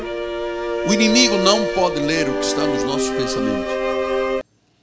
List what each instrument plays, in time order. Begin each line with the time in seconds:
0.00 cello A#3, viola F4, violin A#4 D5
2.12 cello B3, viola D4, violin G4
2.90 viola C4, cello C4, violin D#5
3.64 viola G4, violin C5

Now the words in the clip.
O inimigo não pode ler o que está nos nossos pensamentos.